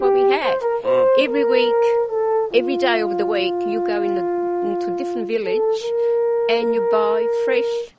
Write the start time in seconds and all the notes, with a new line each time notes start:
0.00 G4
0.42 C5
0.61 A#4
0.84 C5
1.26 A#4
2.08 A4
2.51 F4
5.43 A4
5.80 A#4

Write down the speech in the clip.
what we had. Every week, every day of the week, you go in the, into a different village and you buy fresh